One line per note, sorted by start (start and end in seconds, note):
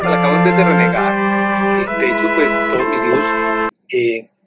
0.00 0.94 F3
0.00 0.92 A4
0.00 0.46 D5
0.00 0.95 F5
0.47 1.86 C5
0.92 1.86 G3
0.92 1.85 G4
0.92 1.87 D5
1.86 2.78 G#3
1.86 3.69 E4
1.86 2.78 B4
1.86 2.79 E5
2.79 3.69 A3
2.79 3.69 A4
2.79 3.69 C5